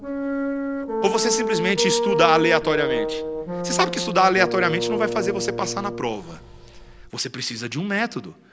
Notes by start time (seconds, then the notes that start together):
0.00 C#4
0.87 A3
1.74 A#3
2.61 D#3
3.45 F3
4.32 A#2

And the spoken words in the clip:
Ou você simplesmente estuda aleatoriamente? Você sabe que estudar aleatoriamente não vai fazer você passar na prova. Você precisa de um método.